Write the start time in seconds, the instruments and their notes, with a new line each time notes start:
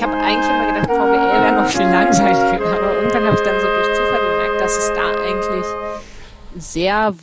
0.00 bassoon G#3, clarinet D#4, oboe C5, flute G#5
0.86 bassoon A#3, clarinet C#4, oboe A#4, flute F#5
1.28 bassoon C4, clarinet D#4
1.71 bassoon C#4, clarinet F4, oboe G#4, flute F5
2.17 clarinet F#4, oboe A#4
2.54 bassoon G#3, clarinet G#4, oboe C5
2.61 flute D#5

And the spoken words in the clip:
habe eigentlich immer gedacht, VWL wäre noch viel langweiliger, aber irgendwann habe ich dann so durch Zufall bemerkt, dass es da eigentlich sehr